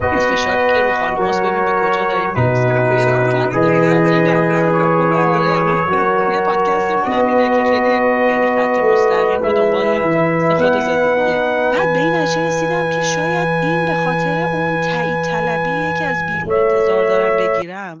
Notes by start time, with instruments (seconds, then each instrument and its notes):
0.00 tuba B3, trombone F#4, horn B4, trumpet D#5
1.16 tuba F#3, horn A#4, trumpet C#5
2.35 tuba B2, trombone D#4, horn F#4, trumpet B4
3.52 tuba E3, trombone G#4, horn B4, trumpet D#5
4.72 trumpet C#5
5.86 tuba F#3, trombone F#4, horn A#4
7.04 tuba B3, horn B4, trumpet D#5
8.80 tuba A3
9.42 tuba G#3, trombone E4, trumpet E5
10.00 tuba E3
10.57 tuba B3, trumpet F#5
11.17 trombone D#4
11.74 tuba E3, trombone E4, trumpet G#5
16.45 tuba A3, horn C#5, trumpet E5